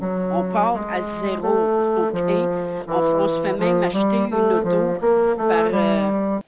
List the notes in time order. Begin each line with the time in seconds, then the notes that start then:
0.00 F#3
0.73 G#3
1.41 A3
2.12 F3
2.86 E3
3.58 F3
3.92 G3
4.30 A3
4.63 F3
5.00 A#3
5.37 A3
5.71 G3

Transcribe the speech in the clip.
On part à zéro, OK? On, se fait même acheter une auto par, euh,